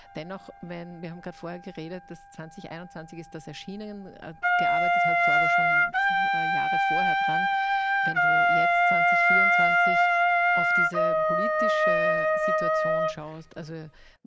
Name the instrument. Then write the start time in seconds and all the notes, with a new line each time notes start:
trumpet
0.00 G5
4.42 F5
5.93 G5
8.14 F5
10.93 D#5